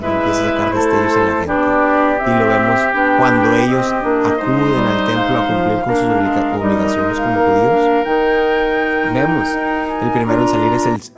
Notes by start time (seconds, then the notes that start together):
0.00 G#3 E4 B4 E5
0.71 A3 A4 C5
1.45 B3 D4 G4 D5
2.18 C4 E5
2.93 B3 D4 G5
3.66 C4 D#5
4.01 A#3 D4
4.37 G#3 D#4 C5
4.74 G3
5.13 G#3 F5
5.48 F3
5.86 A#3 D4 A#4
6.23 G#3
6.59 G3 D#4 D#5
6.96 G#3
7.16 F5
7.31 A#3
7.68 D4
8.04 D#3 D#4 G5
9.51 D#4
9.87 G#5
10.25 D4 F4 A#5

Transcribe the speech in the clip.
ya empieza a sacar destellos en la gente. Y lo vemos cuando ellos acuden al templo a cumplir con sus obligaciones como judíos. Vemos, el primero en salir es el